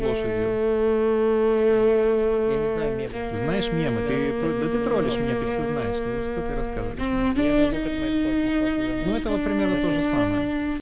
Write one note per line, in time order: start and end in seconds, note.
0.00 3.08 A3
3.13 6.97 A#3
6.98 7.36 C4
7.36 7.72 D4
7.72 9.26 D#4
9.27 10.80 D4